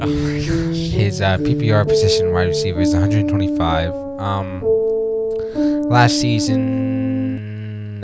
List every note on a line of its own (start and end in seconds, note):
0.00 0.46 D3
0.46 0.92 E3
0.93 1.36 F#3
1.36 1.83 D3
1.85 2.74 A3
2.74 3.67 D4
3.68 4.61 C#4
4.61 5.53 A3
5.54 6.47 D4
6.47 7.38 C4